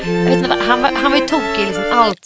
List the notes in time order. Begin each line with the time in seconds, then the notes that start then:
0.00 F3 F4 A4 A5
0.44 A#3 D5 G5
0.87 C4 E4 C5
1.28 C#4 A4 E5 A5
1.70 D4 D5 F5